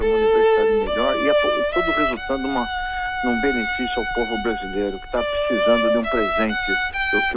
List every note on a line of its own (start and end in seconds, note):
0.01 0.86 A4
0.86 1.72 D5
1.72 2.15 E5
2.16 5.16 F#5
5.16 6.03 D5
6.04 6.47 E5
6.48 6.91 F#5
6.93 7.34 G5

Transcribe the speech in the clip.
uma universidade melhor, e po- tudo resultando numa, num benefício ao povo brasileiro, que está precisando de um presente do que